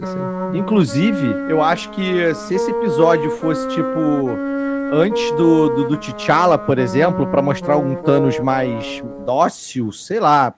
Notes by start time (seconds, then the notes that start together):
0.00 F#3
0.86 C#4
1.69 G#3
2.52 A#3
3.40 C4
4.23 C#4
5.09 A#3
5.90 G#3
6.75 F#3
7.60 F3
8.01 D#3
8.45 C#3